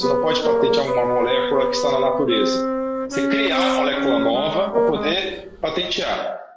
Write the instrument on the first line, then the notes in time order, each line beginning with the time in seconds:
bassoon
0.00 B3
0.42 A#3
0.85 B3
2.27 C4
3.09 C#4
3.51 C4
3.91 C#4
4.32 G#3
4.72 A#3
4.94 G#3